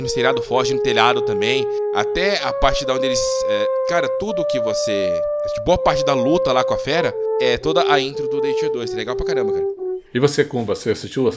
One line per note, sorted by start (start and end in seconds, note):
0.00 0.46 A#4
0.46 2.37 G#4
2.37 2.83 C#5
2.83 4.26 C5
4.27 5.70 D5
5.72 6.89 C5
6.89 7.11 B4
7.11 7.58 A4
7.61 8.08 G4
8.12 8.80 A4
8.80 9.04 F#4
9.05 9.76 G4
9.77 10.01 F#4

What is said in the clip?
no telhado foge no telhado também. Até a parte da onde eles. é, cara, tudo que você. Acho que boa parte da luta lá com a fera é toda a intro do The Witcher 2. É legal pra caramba, cara. E você, Kumba, você assistiu